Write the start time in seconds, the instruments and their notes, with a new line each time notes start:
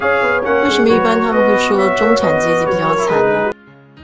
0.00 tuba C#4, trombone G#4, horn C#5, trumpet F5
0.22 tuba B3
0.43 tuba A#3, trombone C#4, trumpet F#5
0.67 tuba G#3
0.88 tuba F#3, trombone F#4, horn B4, trumpet C#5
1.12 horn A#4
1.31 tuba B3, horn B4, trumpet D#5
1.75 horn C#5, trumpet E5
1.99 tuba A#3
2.20 tuba B3, trumpet D#5
2.42 horn B4
2.65 tuba F#3, trumpet C#5
2.86 horn A#4
2.97 trombone E4
3.08 tuba G#3, trombone D#4, trumpet B4
3.32 horn G#4
3.43 horn F#4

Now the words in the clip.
为什么一般他们会说中产阶级比较惨呢？